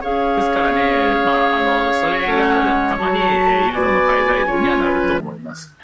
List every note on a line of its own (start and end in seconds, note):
0.00 2.26 C#4
0.00 2.23 G#4
0.00 3.70 C#5
0.00 2.20 F5
2.20 2.62 A3
2.20 2.97 C#4
2.20 2.94 F#5
2.62 2.98 G#3
2.98 3.73 F#3
2.98 4.47 F#4
2.98 3.71 A5
3.71 4.47 B3
3.71 4.46 D5
3.71 5.19 G#5
4.46 5.20 C#4
4.46 5.20 F4
4.46 4.83 C#5
4.84 5.20 B4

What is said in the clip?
ですからね、まあ、あのそれがたまにユーロの買い材料にはなると思います。